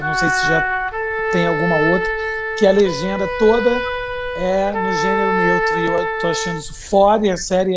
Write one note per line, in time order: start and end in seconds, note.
0.00 0.91 F#4
0.91 2.82 A4
2.84 4.73 B4
4.73 6.64 A4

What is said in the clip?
eu não sei se já tem alguma outra, que a legenda toda é no gênero neutro. E eu estou achando isso foda e a série